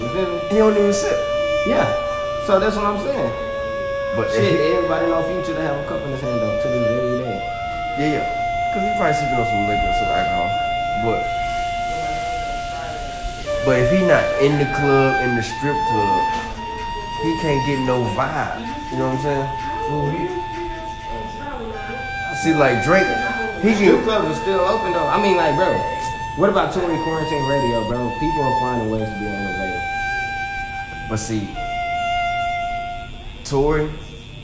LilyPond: \new Staff \with { instrumentName = "violin" } { \time 4/4 \tempo 4 = 58 d''2. cis''4~ | cis''2 d''4 f''4~ | f''1~ | f''4 d''4 g''4 a''4 |
ais''2 a''2~ | a''4 g''2 a''4~ | a''2 ais''4 a''4 | g''2~ g''8 f''4. | }